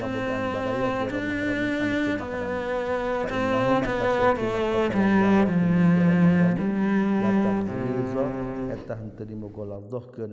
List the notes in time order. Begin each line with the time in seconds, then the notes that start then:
0.00 C4
1.10 D4
2.19 B3
3.29 C4
3.85 B3
4.36 A3
4.93 G3
5.46 F3
6.58 G3
7.67 C3